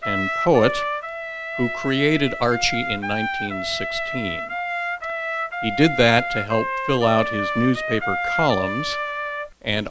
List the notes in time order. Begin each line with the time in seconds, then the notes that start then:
0.01 E5
0.53 D5
1.02 E5
2.50 F5
3.01 G5
3.50 E5
4.49 F5
5.00 E5
5.51 F5
6.49 C5
7.00 D5
7.74 D#5
8.00 F5
8.49 D5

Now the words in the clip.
and poet who created Archie in 1916. He did that to help fill out his newspaper columns, and